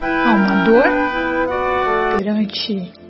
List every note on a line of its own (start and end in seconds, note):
0.00 0.73 E4
0.00 0.38 E4
0.00 0.35 B4
0.00 1.46 G5
0.35 0.72 C#4
0.35 0.72 A#4
0.72 1.84 B3
0.72 1.09 D4
0.72 1.47 B4
1.11 1.48 E4
1.46 2.19 F#4
1.46 2.19 D5
1.46 2.19 F#5
1.84 2.19 A3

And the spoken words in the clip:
a uma dor, perante